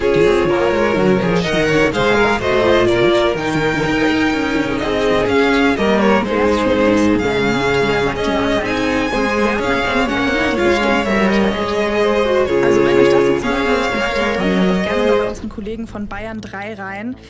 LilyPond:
<<
  \new Staff \with { instrumentName = "violin" } { \time 4/4 \tempo 4 = 125 cis''2. fis''4 | f''4 dis''4 d''4 g''4~ | g''2 dis''4 f''4 | dis''8 cis''8 c''2 f''4~ |
f''4 dis''4 gis''2 | f''4 fis''4 f''4 e''8 dis''8~ | dis''2 cis''2 | f''2 dis''2 | }
  \new Staff \with { instrumentName = "violin" } { \time 4/4 gis'4 ais'2 dis''8 cis''8 | c''8 ais'8 c''4 ais'2~ | ais'2 gis'2 | ais'4 gis'2.~ |
gis'2. c''4 | cis''1~ | cis''4 c''4 gis'2 | cis''2. c''4 | }
  \new Staff \with { instrumentName = "viola" } { \time 4/4 f'2 fis'8 gis'8 ais'4 | gis'4 fis'8 f'4. dis'4~ | dis'2. cis'4 | ais4 dis'2 cis'4~ |
cis'2 dis'4 gis'4~ | gis'4 cis'8 dis'8 f'8 cis'8 ais'4 | gis'4. fis'8 f'2 | gis'4 ais'2 gis'4 | }
  \new Staff \with { instrumentName = "cello" } { \time 4/4 cis'8 c'8 ais8 gis8 fis8 f8 dis4 | gis4 a4 ais4 dis4 | dis'4 cis'4 c'4 cis'4 | g4 gis4 gis,4 cis4~ |
cis4 cis'4 c'4 gis4 | cis'8 c'8 ais4 gis4 g4 | gis2 cis2 | cis'8 c'8 ais8 gis8 fis4 gis4 | }
>>